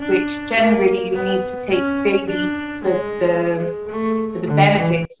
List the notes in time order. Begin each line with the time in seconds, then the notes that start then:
0.00 D4
0.58 A#3
1.14 B3
1.71 C#4
2.27 D4
2.82 G#3
3.92 A3
4.48 D3
4.78 E3